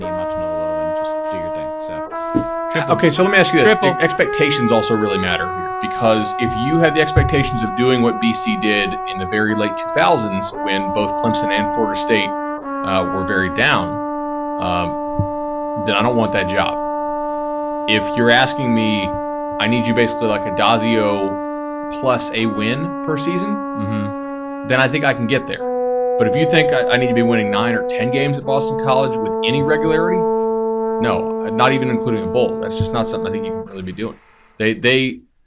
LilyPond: \new Staff \with { instrumentName = "trombone" } { \time 4/4 \tempo 4 = 57 dis'2 e'4 fis'4 | gis'4 fis'2.~ | fis'4 e'4 d'2 | cis'4 d'2.~ |
d'1~ | d'4~ d'16 cis'2~ cis'8.~ | cis'16 b2~ b8. a4~ | a1 | }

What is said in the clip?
Niumatalolo and just do your thing. So, triple. okay. So let me ask you this: triple. expectations also really matter here because if you had the expectations of doing what BC did in the very late 2000s when both Clemson and Florida State uh, were very down, um, then I don't want that job. If you're asking me, I need you basically like Addazio plus a win per season, mm-hmm. then I think I can get there. But if you think I, I, need to be winning nine or 10 games at Boston College with any regularity, no, not even including a bowl. That's just not something I think you can really be doing. They, they,